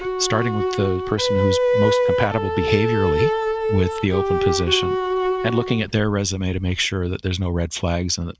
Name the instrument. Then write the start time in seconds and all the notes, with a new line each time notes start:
violin
0.00 F#4
1.17 B4
2.29 A4
4.10 G4
4.66 F#4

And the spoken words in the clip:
starting with the person who's most compatible behaviorally with the open position and looking at their resume to make sure that there's no red flags and that